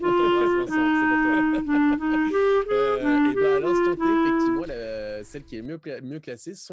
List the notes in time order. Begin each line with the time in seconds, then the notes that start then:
0.00 F4
0.66 D#4
1.64 D4
1.97 D#4
2.30 G4
2.65 G#4
3.00 D4
3.33 G4
3.61 F4
3.96 E4